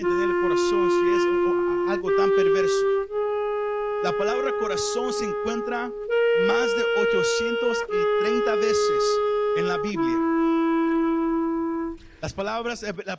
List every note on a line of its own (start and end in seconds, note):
0.00 2.03 F4
2.04 3.06 G4
3.06 6.08 G#4
6.08 7.86 A#4
7.88 9.91 G#4
9.93 11.96 E4